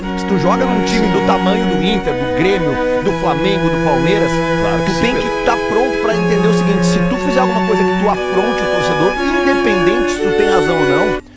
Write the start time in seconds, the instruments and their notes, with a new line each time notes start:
0.00 cello F#3, viola C#4, violin A#4 F#5
2.03 cello B3, viola D#4, violin B4
3.05 cello E3, viola E4, violin G#5
5.08 cello E4, viola G#4
6.11 cello F3, violin C#5
7.12 cello F#3, viola F#4, violin A5
8.14 cello B3, violin D5 G#5
9.15 cello C#4, viola F4, violin C#5
9.68 cello D4
10.15 viola F#4, violin A4 F#5
10.69 violin B4